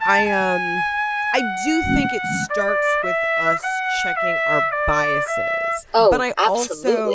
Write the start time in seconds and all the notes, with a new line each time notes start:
0.00 A5
0.25 G#5
1.36 F#5
2.49 D5
3.03 E5
3.62 F#5
4.16 E5
4.70 D5
5.27 E5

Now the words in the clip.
I um I do think it starts with us checking our biases. Oh, but I absolutely.